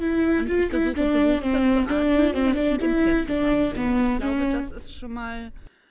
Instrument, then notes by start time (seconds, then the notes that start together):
viola
0.00 E4
0.47 F4
0.71 E4
0.95 D4
1.41 C4
1.88 D4
2.34 C4
2.53 D4
2.80 E4
3.27 D4
3.75 B3
4.21 C#4